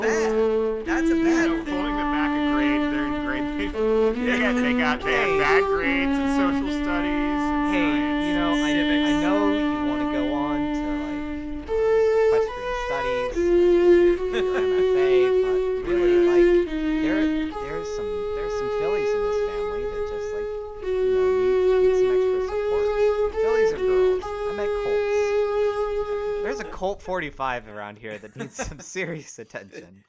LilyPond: \new Staff \with { instrumentName = "viola" } { \time 4/4 \tempo 4 = 72 a4 e'4 d'2~ | d'8 a8 b4 g'4 cis'4 | d'1~ | d'2 a'4 b'4 |
f'4 fis'2 f'4 | dis'4 gis'2.~ | gis'4 fis'2 gis'4 | a'8 fis'8 gis'2. | }